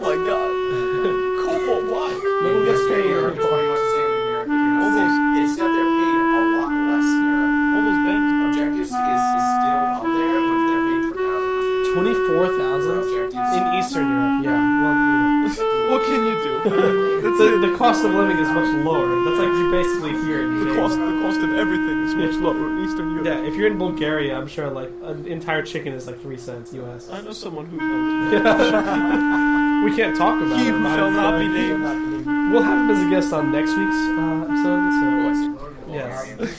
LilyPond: \new Staff \with { instrumentName = "clarinet" } { \time 4/4 \tempo 4 = 54 fis'2 g'4 a'4 | d'4 e'4 d'2 | b4 e'4 fis'2 | b8 cis'8 d'4 a'4 g'8 f'8 |
dis'4 f'4 dis'2~ | dis'2 f'2~ | f'4 dis'4 d'4 dis'4~ | dis'4 d'4 dis'4 d'4 | }